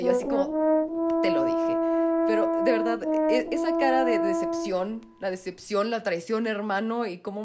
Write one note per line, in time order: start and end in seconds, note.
0.00 0.21 B3
0.24 0.45 C#4
0.45 0.87 D#4
0.87 3.01 E4
3.01 3.44 D#4
3.46 4.74 E4